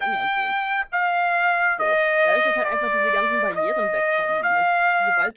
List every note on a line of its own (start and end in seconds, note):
0.00 0.86 G5
0.92 1.78 F5
1.78 2.64 D#5
2.64 3.53 D5
3.54 4.42 D#5
4.42 5.31 F5